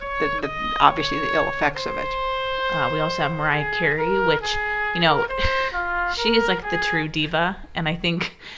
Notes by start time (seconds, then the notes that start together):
0.00 C#5
0.42 D#5
0.85 C#5
1.74 C5
3.51 G#4
3.97 A#4
4.41 G#4
5.06 A#4
5.28 C5
5.72 F4
6.17 A#4
6.62 G#4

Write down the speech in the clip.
the, the obviously the ill effects of it. Uh, we also have Mariah Carey, which you know, she is like the true diva, and I think